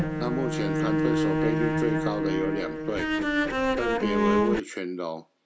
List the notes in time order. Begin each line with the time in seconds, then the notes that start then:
0.00 D#3
2.98 D#4
3.22 D4
3.50 C4
3.78 A#3
4.00 G#3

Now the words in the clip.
那目前团队守备率最高的有两队，分别为魏全龙